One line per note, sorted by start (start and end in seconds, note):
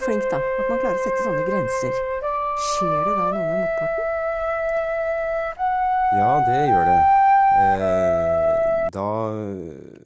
0.00 2.22 C5
2.22 3.32 D5
3.32 5.54 E5
5.56 6.66 F#5
6.66 7.77 G5
7.79 8.89 E5